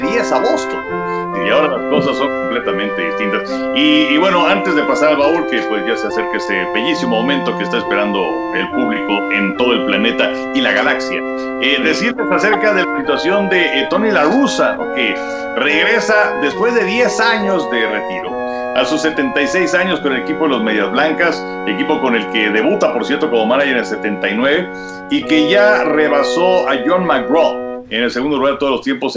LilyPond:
<<
  \new Staff \with { instrumentName = "trumpet" } { \time 4/4 \tempo 4 = 69 c''4. d''8 e''4 d''4 | e''4 f''4 g''4 a''4~ | a''2 f''4 e''4~ | e''2 f''4 g''4 |
gis''4 fis''4 gis''4 ais''4~ | ais''4 gis''4. fis''4.~ | fis''1~ | fis''4 dis''2. | }
  \new Staff \with { instrumentName = "horn" } { \time 4/4 g'4 a'8 b'8 c''4 b'4 | c''4 b'4 c''2~ | c''2 b'4 c''4~ | c''2 ais'2 |
c''4 cis''4 b'4 ais'8 b'8 | cis''4 dis''4 cis''4 ais'4~ | ais'1~ | ais'4 fis'2. | }
  \new Staff \with { instrumentName = "trombone" } { \time 4/4 e'4 f'4 g'2~ | g'4 f'4 g'4 f'4~ | f'2. g'4~ | g'2 f'4 dis'4~ |
dis'4 cis'4 dis'8 f'8 fis'4~ | fis'2 f'4 cis'4~ | cis'1~ | cis'4 b2. | }
  \new Staff \with { instrumentName = "tuba" } { \time 4/4 c'4 f4 c'4 g4 | c'4 d'4 e'4 f'4 | f4 f'8 e'8 d'4 c'4~ | c'2 d'4 cis'4 |
c'4 ais4 gis4 fis8 gis8 | ais4 b4 cis'4 fis4~ | fis1~ | fis4 b2. | }
>>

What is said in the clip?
10 a Boston. Y ahora las cosas son completamente distintas. Y, y bueno, antes de pasar al baúl, que pues ya se acerca ese bellísimo momento que está esperando el público en todo el planeta y la galaxia, eh, decirles acerca de la situación de eh, Tony La Russa, que regresa después de 10 años de retiro a sus 76 años con el equipo de los Medias Blancas, equipo con el que debuta, por cierto, como manager en el 79, y que ya rebasó a John McGraw en el segundo lugar de todos los tiempos